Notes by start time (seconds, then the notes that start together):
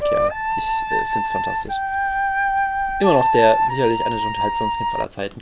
0.00 D5
0.30 A5
1.68 G5
3.02 A5
3.69 A#5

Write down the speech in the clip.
Kerl. Ich äh, finde es fantastisch. Immer noch der sicherlich einer der unterhaltsamsten aller Zeiten.